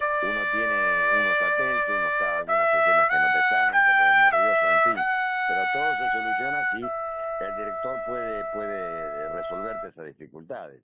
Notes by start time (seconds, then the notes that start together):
0.00 D5
2.47 E5
3.09 F#5
3.72 G5
4.32 E5
4.96 F#5
6.81 E5